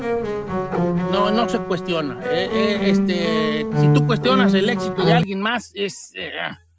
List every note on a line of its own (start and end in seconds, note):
0.00 0.22 A#3
0.22 0.47 G#3
0.48 0.73 F#3
0.75 0.98 F3
0.98 2.22 F#3
2.22 2.47 B3
2.50 2.75 A3
2.77 3.23 G3
3.23 3.72 A3
3.72 4.22 D3
4.26 4.74 G3
4.74 4.99 F#3
5.02 5.23 E3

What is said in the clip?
No, no se cuestiona. Eh, eh, este, si tú cuestionas el éxito de alguien más, es, eh,